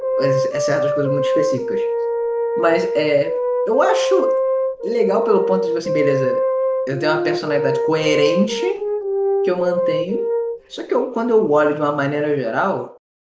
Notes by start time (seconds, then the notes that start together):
0.00 C5
0.51 D5
1.04 C5
1.57 A#4
3.19 B4
3.70 C5
4.79 A#4
5.83 C5
6.90 F4
7.42 A#4
7.96 C5
8.48 A#4
8.77 G#4
9.00 G4
9.55 C5
10.08 A#4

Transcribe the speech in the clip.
É certas coisas muito específicas. Mas é, eu acho legal pelo ponto de, tipo assim, beleza, eu tenho uma personalidade coerente que eu mantenho, só que eu, quando eu olho de uma maneira geral,